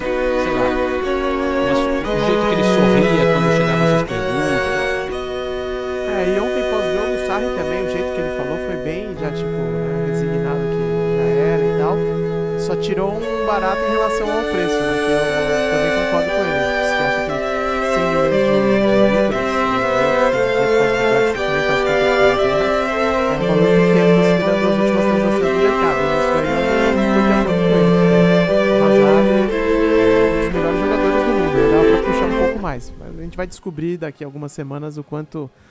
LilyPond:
<<
  \new Staff \with { instrumentName = "violin" } { \time 4/4 \tempo 4 = 59 b'4 cis''4 dis''4 e''4 | fis''4 dis''2.~ | dis''4 e''2.~ | e''2 fis''2 |
g''4 e''4 d''4 e''4 | f''4 g''8 f''8 e''4 d''4~ | d''4 e''4 f''8 e''8 d''4~ | d''4 c''4 b'4 a'8 b'16 c''16 | }
  \new Staff \with { instrumentName = "violin" } { \time 4/4 fis'2 b'2 | cis''4 b'2.~ | b'1~ | b'4 cis''4 d''2~ |
d''4. c''4 b'8 c''4~ | c''4 d''4. c''4. | b'4 c''2. | b'4 a'4 g'2 | }
  \new Staff \with { instrumentName = "viola" } { \time 4/4 dis'4 cis'4 gis'2 | fis'1~ | fis'4 gis'2.~ | gis'4 a'2. |
g'1 | a'4 g'4. a'16 ais'16 a'4 | g'2 c'4 a'4 | g'8. fis'16 e'4 d'4 e'8 c'8 | }
  \new Staff \with { instrumentName = "cello" } { \time 4/4 b4 ais4 gis8 fis8 e4 | ais4 b2.~ | b4 e2.~ | e4 a4 d'4 c'4 |
b4 c'4 g4 c'8 b8 | a4 b4 c'4 f4 | g4 c'8 b8 a8 g8 f4 | g4 a4 b4~ b16 c'16 a8 | }
>>